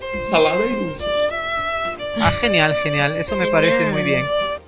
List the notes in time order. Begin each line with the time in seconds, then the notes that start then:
0.00 C5
0.99 D5
1.30 E5
1.98 D5
3.27 C5
3.92 D5